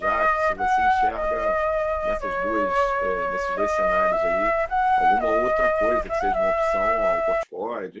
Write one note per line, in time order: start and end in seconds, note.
0.00 0.55 D#5
0.56 1.11 F#5
1.14 2.20 D#5
2.20 3.57 C#5
3.57 4.11 D#5
4.11 4.66 E5
4.69 5.20 F#5
5.20 6.02 D#5
6.08 6.20 E5
6.20 6.33 F#5
6.33 7.43 E5